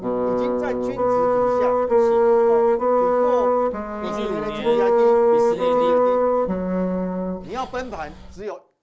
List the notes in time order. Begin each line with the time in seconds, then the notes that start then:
0.00 B2
0.95 B3
1.88 A#3
2.78 B3
3.72 G#3
4.63 A#3
5.57 B3
6.47 F#3